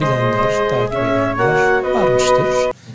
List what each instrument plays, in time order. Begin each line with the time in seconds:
0.00 bassoon G#3, viola G#4, flute C5, clarinet D#5
0.89 bassoon C#4, flute C#5, clarinet E5
1.37 bassoon A#3, viola F#4, clarinet F#5
1.82 bassoon B3, flute B4, clarinet D#5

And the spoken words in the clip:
bilenler, takip edenler varmıştır.